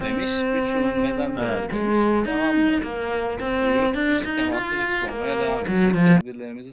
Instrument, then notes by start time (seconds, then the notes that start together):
cello
0.00 C4
1.40 A#3
1.72 G#3
2.25 D#4
2.82 A#3
3.40 C4
3.94 D4
4.24 D#4
4.52 F4
5.08 A#3
5.67 F#3
5.94 F3